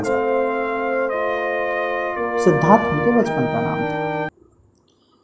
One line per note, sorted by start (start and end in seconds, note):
0.00 2.14 A3
0.00 1.12 C4
0.00 2.16 C5
0.00 1.09 F5
1.09 3.24 F4
1.09 2.16 D#5
2.16 3.23 A#3
2.16 4.29 A#4
2.16 3.23 D5
3.23 4.29 D#3
3.23 3.77 D#4
3.23 4.29 G5
3.77 4.29 D4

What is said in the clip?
जाता है। सिद्धार्थ उनके बचपन का नाम था।